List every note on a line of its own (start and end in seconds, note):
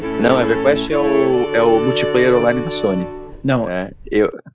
0.00 0.88 A2
0.00 0.89 C#4
0.00 0.90 E4
0.00 0.88 A4
0.89 1.33 A3
0.89 1.32 E4
0.89 3.30 A4
0.89 1.30 C#5
1.30 3.31 D3
1.30 3.32 F#4
1.30 3.27 D5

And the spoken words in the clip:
Não, EverQuest é o, é o multiplayer online da Sony. Não, né? Eu,